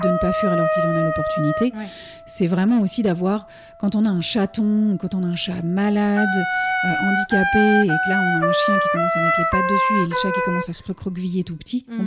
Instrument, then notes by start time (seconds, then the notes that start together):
trumpet
0.00 D#5
1.68 E5
6.15 F#5
7.29 G5
7.87 F#5
8.41 D5
8.96 E5
9.51 C5
10.11 B4